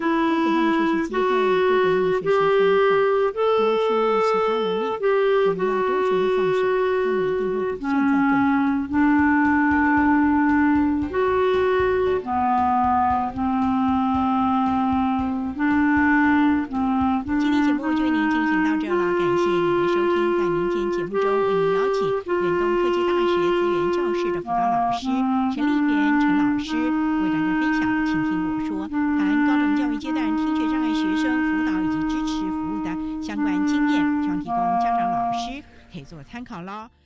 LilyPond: \new Staff \with { instrumentName = "clarinet" } { \time 4/4 \tempo 4 = 54 e'4 fis'4 g'4 a'4~ | a'8 g'8 fis'2 cis'4 | d'2 fis'4 b4 | c'2 d'4 c'8 d'8 |
dis'4 f'2 g'4 | f'2 ais8 c'8 d'4 | dis'2 d'4 dis'4~ | dis'2 d'4 ais4 | }